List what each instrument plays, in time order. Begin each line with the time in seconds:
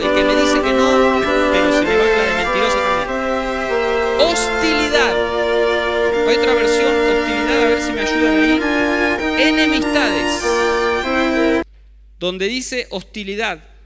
0.00 bassoon B3, cello D4, viola G4, violin D5
0.61 cello C4, bassoon C4, violin E5
1.23 bassoon B3, cello D4
1.51 violin F5
1.71 violin G5
1.82 bassoon A3, cello A4, viola C5, violin F5
2.42 bassoon B3, cello G4, viola D5
3.06 bassoon C4, viola C5, violin E5
3.68 bassoon A#3
4.29 bassoon A3, cello F4, violin F5
4.90 bassoon A#3, viola A#4, violin D5
6.12 cello D4, violin F5
7.96 bassoon D#4, cello D#4, violin G5
8.57 bassoon D4, cello F4, violin G#5
9.18 bassoon D#4, cello D#4, violin G5
9.79 bassoon D4, cello F4, violin A#5
10.39 bassoon A#3, viola D5, violin G5
11.02 bassoon C4, cello E4, viola C5
11.35 viola A#4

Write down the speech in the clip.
El que me dice que no, pero se le va la de mentiroso también. Hostilidad. Hay otra versión, hostilidad, a ver si me ayudan ahí. Enemistades. Donde dice hostilidad,